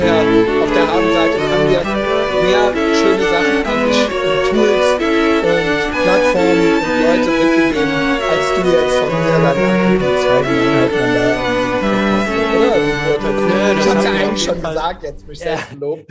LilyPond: <<
  \new Staff \with { instrumentName = "violin" } { \time 4/4 \tempo 4 = 132 a'4. b'8 cis''4 dis''16 d''8 dis''16 | e''16 d''4.~ d''16 e''4 fis''4 | e''8 d''8 cis''4 d''4 e''4 | fis''4 gis''4 a''2 |
gis''4 fis''4 e''4 dis''4 | cis''2 d''4 e''4 | fis''2 e''2 | fis''4 b'2. | }
  \new Staff \with { instrumentName = "violin" } { \time 4/4 e'4 fis'8 gis'8 a'2 | b'2 a'2 | b'4 cis''4 b'4 a'4~ | a'4 b'4 a'4 b'4~ |
b'4 cis''2 b'4~ | b'4 ais'4 b'4 a'4~ | a'4 b'2 a'4~ | a'4 g'2. | }
  \new Staff \with { instrumentName = "viola" } { \time 4/4 cis'4 d'4 e'4 fis'4 | g'4 fis'4 e'4 d'8 cis'8 | b4 fis'2 e'4 | d'2 e'4 b4 |
e'4 cis'4 fis'2 | gis'4 fis'2 e'4 | d'2. cis'4 | d'1 | }
  \new Staff \with { instrumentName = "cello" } { \time 4/4 a,4 a2 d4 | g8 a8 b4 cis'4 d'4 | gis4 ais4 b4 cis'4 | d'4 b4 cis'4 dis'4 |
e'4 ais2 b4 | e4 fis4 b4 cis'4 | d'4 b4 g4 a4 | d4 g2. | }
>>